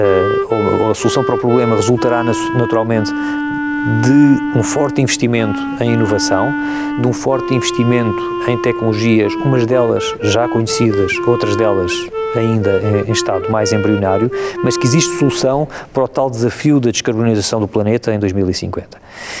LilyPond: \new Staff \with { instrumentName = "clarinet" } { \time 4/4 \tempo 4 = 124 g'4 a'4 g'4 a'4 | e'2 d'2~ | d'2. cis'4 | d'2. f'4~ |
f'2. e'4 | f'8 a'8 ais'8 e'8 a'8 g'8 f'4~ | f'4 a'4 ais'8 a'16 g'16 f'8 g'16 a'16 | ais'4 a'8 g'8 f'2 | }